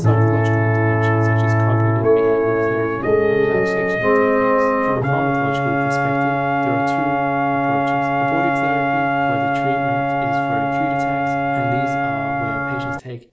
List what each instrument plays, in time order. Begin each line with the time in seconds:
0.00 tuba A2, trombone C#4, horn E4, trumpet A4
2.01 tuba A3, trumpet C#5
3.02 tuba G#3, horn A4, trumpet D#5
3.51 tuba F#3
4.00 tuba G#3, trombone C4, horn G#4
5.01 tuba C#3, trombone C#4, trumpet F5